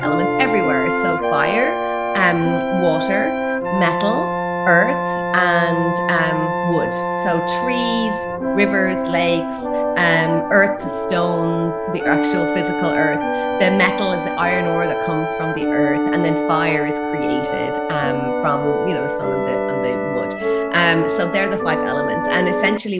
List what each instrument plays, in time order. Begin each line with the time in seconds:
0.00 tuba D4, trombone F4, horn A4, trumpet F5
0.61 tuba C4
1.18 tuba A#3, horn D5, trumpet G5
2.40 tuba C4, trombone E4, horn C5
3.60 tuba F3, trombone F4, trumpet A5
8.38 tuba C4, trombone E4, trumpet G5
9.58 tuba B3, trombone D4, horn D5
10.79 tuba C#4, trombone E4, horn A4
11.99 trombone D4, tuba D4, trumpet F#5
13.20 tuba B3, horn B4, trumpet G5
14.38 tuba C#4, trombone E4, horn A4
15.57 tuba D4, trombone D4, trumpet F#5
17.40 tuba C#4
18.00 tuba B3, horn B4
18.60 tuba A3
19.21 tuba G3, trumpet E5
20.39 tuba A3, trombone C#4, horn A4
21.59 tuba B3, trombone D4, trumpet D5
22.22 horn G#4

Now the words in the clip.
elements everywhere. So fire, um, water, metal, earth, and um, wood. So trees, rivers, lakes, um, earth stones, the actual physical earth. The metal is the iron ore that comes from the earth, and then fire is created um, from you know the sun and the and the wood. Um, so they're the five elements, and essentially